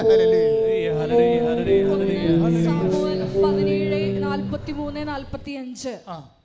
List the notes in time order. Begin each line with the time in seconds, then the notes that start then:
0.00 A3
1.09 A#3
1.65 G3
2.23 E3
2.78 F#3
3.32 G3